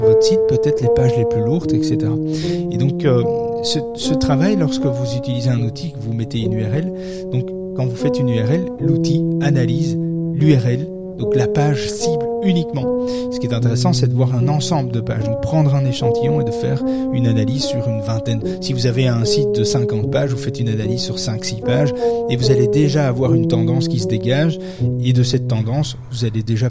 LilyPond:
\new Staff \with { instrumentName = "tuba" } { \time 4/4 \tempo 4 = 75 a4 ais4 dis4 f4 | ais4 c'4 cis'4 cis4 | fis2 b4 e4~ | e4 fis4 gis4 ais4 |
b4 b,4 fis4 cis'4 | ais4 c'4 cis'4 fis4 | gis4 cis4 fis4 b8 ais8 | gis8 fis8 e4 fis4 b,4 | }